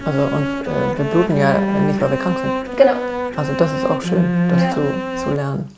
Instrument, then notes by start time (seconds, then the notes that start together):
cello
0.00 C#4
0.65 B3
0.97 A3
1.31 G3
2.03 C4
2.65 B3
3.34 C4
4.03 F3
4.70 C4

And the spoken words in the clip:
Also, und äh, wir bluten ja nicht, weil wir krank sind. Genau. Also das ist auch schön, das ja. zu, zu lernen.